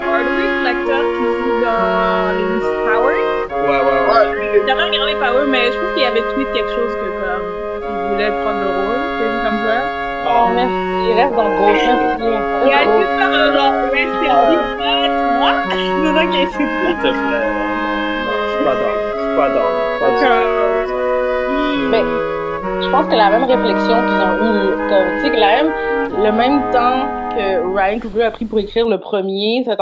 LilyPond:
<<
  \new Staff \with { instrumentName = "flute" } { \time 4/4 \tempo 4 = 69 cis''2. dis''4 | f''4 dis''2.~ | dis''4 f''2. | ais''4 gis''8 fis''8 f''4. fis''8 |
gis''4 f''4 ais''4 gis''4~ | gis''4 dis''4 e''4 fis''8 e''8 | dis''4 cis''2 dis''4 | b'4 ais'4 gis'2 | }
  \new Staff \with { instrumentName = "oboe" } { \time 4/4 gis'4 ais'2~ ais'8 c''8 | cis''4 c''2.~ | c''4 cis''2.~ | cis''4 c''4 cis''2 |
dis''4 cis''2 c''8 ais'8 | c''2 cis''2 | b'2 ais'8 gis'8 ais'4~ | ais'8 gis'4 g'8 dis'2 | }
  \new Staff \with { instrumentName = "clarinet" } { \time 4/4 f'2 fis'2 | gis'1~ | gis'1 | fis'4 dis'4 gis'2~ |
gis'2 fis'8 f'8 dis'8 cis'8 | dis'4 gis'2 fis'4~ | fis'4 gis'4 fis'8 e'8 dis'4~ | dis'4.~ dis'16 cis'16 b2 | }
  \new Staff \with { instrumentName = "bassoon" } { \time 4/4 cis'4 ais4 fis4 dis4 | cis4 gis2.~ | gis4 cis2. | fis4 dis4 cis4 cis'4 |
c'4 cis'4 fis4 gis4~ | gis2 cis'8 b8 ais4 | b4 e4 fis4 g4 | gis4 dis4 gis,2 | }
>>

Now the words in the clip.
Hardwick, l'acteur qui joue dans les Miss Power, Ouais, ouais, ouais. Ah, lui, j'ai jamais regardé Power, mais je pense qu'il avait tweet quelque chose que comme il voulait prendre le rôle, quelque chose comme ça. Ah. merci. Reste dans Ghost. Merci. Il Reste a faire un genre Rest in Ouais. but moi, c'est ça qu'il a essayé de S'il te plaît, là. Non, non, je suis pas down. Je suis pas down. Pas du tout. Mais- je pense que la même réflexion qu'ils ont eu, le- comme, tu sais, que la même, le même temps que Ryan Coogler a pris pour écrire le premier, ça va être